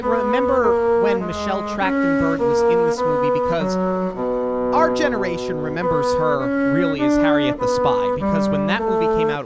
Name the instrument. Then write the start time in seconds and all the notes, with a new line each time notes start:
bassoon
0.01 B3
0.62 A#3
1.19 G#3
1.80 C#4
2.38 A#3
2.96 B3
3.58 F#3
4.14 B2
5.80 B3
6.37 C#4
6.97 D4
7.58 B3
8.19 G3
8.77 A3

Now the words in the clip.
remember when Michelle Trachtenberg was in this movie because our generation remembers her really as Harriet the Spy because when that movie came out,